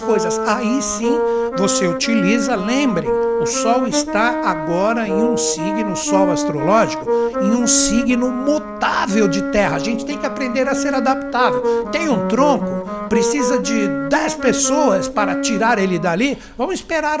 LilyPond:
\new Staff \with { instrumentName = "bassoon" } { \time 4/4 \tempo 4 = 119 a4 gis4 ais4 c'4 | cis'4 gis4 ais4 c'8. d'16 | dis'2 dis4 dis'4 | d'4 dis'4 ais8 c'8 cis'4 |
gis2 cis'4 cis4 | gis4 cis'4. b8 ais8 gis8 | fis8 f8 fis8 gis8 ais8 b8 cis'4 | dis'8 cis'8 c'4 cis'4 gis4 | }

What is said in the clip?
coisas. Aí sim você utiliza, lembrem, o Sol está agora em um signo, Sol astrológico, em um signo mutável de Terra. A gente tem que aprender a ser adaptável. Tem um tronco, precisa de 10 pessoas para tirar ele dali. Vamos esperar